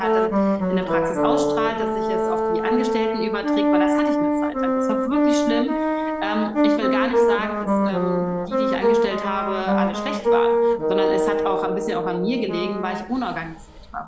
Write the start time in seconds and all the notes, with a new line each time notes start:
0.00 A3
0.30 G3
0.59 F#3
0.86 E3
1.13 D3
1.74 A3
3.42 D4
4.53 C4
5.10 D4
5.66 D#4
6.54 D4
6.80 C4
7.11 A#3
7.38 G#3
7.65 G3
7.91 F3
8.50 C4
8.81 A#3
9.07 G#3
9.66 G3
9.91 G#3
10.23 A#3
10.78 D#3
12.48 G#3